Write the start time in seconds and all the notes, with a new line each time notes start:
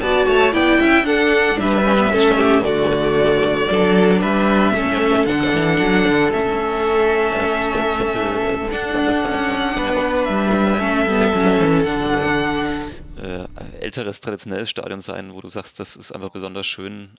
0.00 B3 F#4 D5 A5
0.27 A3 C#5
0.52 B3 E4 D5 G5
0.79 C#4 E5
1.02 D4 A4 F#5
1.58 G3 B4 E5
1.83 C#4
1.97 B3
2.11 A3 C#4 A4
2.37 G4
2.61 D3 A3 F#4 D5
3.70 F#3 D4 A4
4.20 G3 B4 E5
4.72 A3 C#4 A4
5.25 D3 D4 F#5
5.53 E3
5.79 F#3
6.05 D3
6.31 A3 C#4 E5
8.71 D4 F#5
9.24 C#4
9.76 B3 B4
10.24 G3 E5
10.78 A3 C#4 A4
11.06 G3 B3
11.33 F#3 C#4
11.59 E3
11.83 D3 D4 F#5